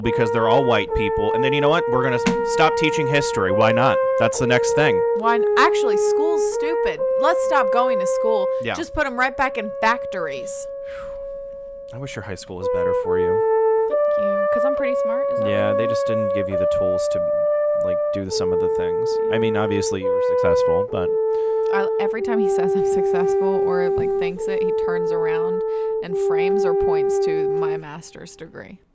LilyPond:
\new Staff \with { instrumentName = "horn" } { \time 4/4 \tempo 4 = 69 ais'4 a'4 ais'2 | c''4 ais'4 gis'4. ais'8 | c''2 cis''2~ | cis''2~ cis''8 b'8 a'4 |
d''4 cis''2 d''4~ | d''4 a'2 b'4 | a'4. g'2~ g'8 | a'2 g'2 | }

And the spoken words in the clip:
because they're all white people, and then you know what? We're gonna stop teaching history. Why not? That's the next thing. Why? Actually, school's stupid. Let's stop going to school. Yeah. Just put them right back in factories. I wish your high school was better for you. Thank you. Because I'm pretty smart. Is that Yeah, they you just didn't give you the tools to like do some of the things. I mean, obviously you were successful, but I, every time he says I'm successful or like thinks it, he turns around and frames or points to my master's degree